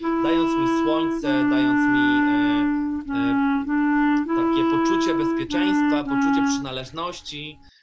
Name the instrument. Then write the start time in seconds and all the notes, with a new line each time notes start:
clarinet
0.00 E4
1.21 D4
3.05 C#4
3.64 D4
4.25 E4
5.47 D4
6.03 C#4